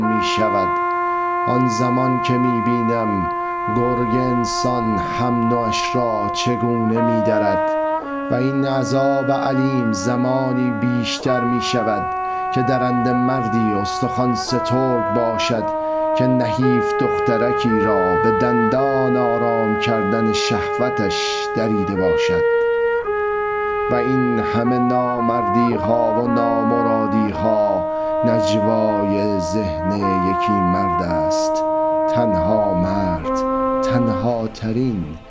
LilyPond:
\new Staff \with { instrumentName = "trombone" } { \time 4/4 \tempo 4 = 56 f'1~ | f'2~ f'8 dis'4 cis'8~ | cis'2~ cis'8 fis'4.~ | fis'4. e'4 dis'4 gis'8~ |
gis'8 a'4 gis'2~ gis'8~ | gis'8 ais'4 gis'4. fis'8 f'8 | dis'8 cis'4 dis'2~ dis'8 | f'4 dis'2 c'4 | }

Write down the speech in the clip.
می شود آن زمان که می بینم گرگ انسان هم نوش را چگونه می درد و این عذاب علیم زمانی بیشتر می شود که درنده مردی استخوان سترگ باشد که نحیف دخترکی را به دندان آرام کردن شهوتش دریده باشد. و این همه نامردی ها و نامرادی ها نجوای ذهن یکی مرد است. تنها مرد تنها ترین